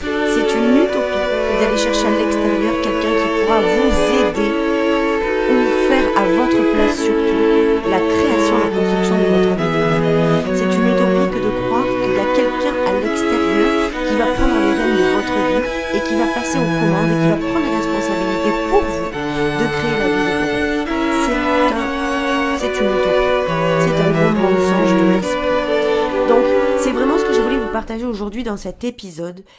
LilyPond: <<
  \new Staff \with { instrumentName = "violin" } { \time 4/4 \tempo 4 = 69 d''2. cis''4 | d''4 cis''4 b'2 | a'4 cis''4 dis''4 e''8 dis''8 | cis''4 b'2 e''4 |
fis''2 gis''2 | a''2 fis''2 | e''4 fis''4 d''4 cis''8 d''16 e''16 | cis''4 d''4 b'4 a'4 | }
  \new Staff \with { instrumentName = "violin" } { \time 4/4 a'4 b'2~ b'8 a'8~ | a'8 gis'8 a'2~ a'8 gis'8 | e'4 a'2 gis'4 | fis'2. gis'4 |
b'1 | cis''2 a'2 | ais'8 b'8 cis''4 b'2 | ais'4 b'8 a'8 g'4 fis'4 | }
  \new Staff \with { instrumentName = "viola" } { \time 4/4 fis'2 e'2 | d'4 e'4 fis'4 e'8. d'16 | cis'4 e'4 fis'4 b4~ | b8 ais8 dis'2 e'4 |
dis'8 e'8 fis'8 dis'8 e'2~ | e'2 d'2 | e'8 d'8 cis'4 fis'4 g'4 | fis'8 e'8 d'2. | }
  \new Staff \with { instrumentName = "cello" } { \time 4/4 d'8 cis'8 b8 a8 gis4 a4 | b4 cis'4 dis'4 e'4 | a4. gis8 fis4 e4 | fis4 b,4 b4 cis'4 |
b8 cis'8 dis'8 b8 e'4 e4 | a2 d4 d'4 | cis'8 b8 ais4 b4 e4 | fis4 b4. cis'8 d'4 | }
>>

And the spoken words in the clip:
C'est une utopie que d'aller chercher à l'extérieur quelqu'un qui pourra vous aider ou faire à votre place surtout la création, la construction de votre vie de rêve. C'est une utopie que de croire qu'il y a quelqu'un à l'extérieur qui va prendre les rênes de votre vie et qui va passer aux commandes et qui va prendre les responsabilités pour vous de créer la vie de vos rêves. C'est un, c'est une utopie c'est un gros mensonge de l'esprit. Donc, c'est vraiment ce que je voulais vous partager aujourd'hui dans cet épisode,